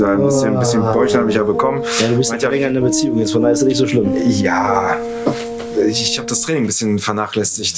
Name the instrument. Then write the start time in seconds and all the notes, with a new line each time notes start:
tuba
0.00 D4
0.31 C4
0.60 A#3
0.91 G#3
1.52 A#3
2.81 D#4
3.39 D4
4.03 C4
4.65 A#3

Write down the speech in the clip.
weil Ein bisschen, ein bisschen Bäuchchen habe ich ja bekommen. Ja, du bist ja länger in einer Beziehung jetzt, von daher ist das nicht so schlimm. Ja, ich, ich habe das Training ein bisschen vernachlässigt.